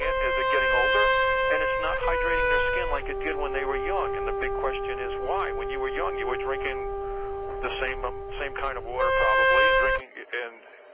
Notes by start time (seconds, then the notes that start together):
0.00 C5
2.00 B4
2.99 G4
8.98 C5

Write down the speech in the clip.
it as they're getting older, and it's not hydrating their skin like it did when they were young. And the big question is why? When you were young, you were drinking the same um, same kind of water probably, drinking and